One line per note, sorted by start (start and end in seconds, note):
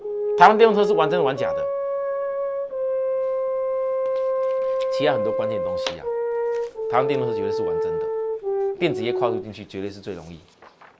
0.00 1.34 G#4
1.34 2.69 C#5
2.70 6.02 C5
6.02 6.70 A#4
6.74 8.42 A4
8.42 8.75 G4
8.78 9.45 F#4